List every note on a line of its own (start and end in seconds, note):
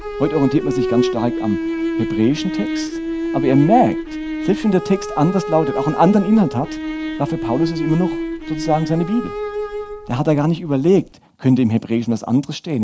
0.00 0.58 G#4
0.58 1.15 F#4
1.15 2.30 E4
2.32 2.90 D#4
2.90 4.05 E4
4.06 4.62 D#4
4.62 6.64 G#4
6.64 7.21 D#4
7.24 8.40 E4
8.40 8.94 D#4
8.94 10.10 G#4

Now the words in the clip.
Heute orientiert man sich ganz stark am hebräischen Text. Aber ihr merkt, selbst wenn der Text anders lautet, auch einen anderen Inhalt hat, war für Paulus es immer noch sozusagen seine Bibel. Der hat er gar nicht überlegt, könnte im Hebräischen was anderes stehen.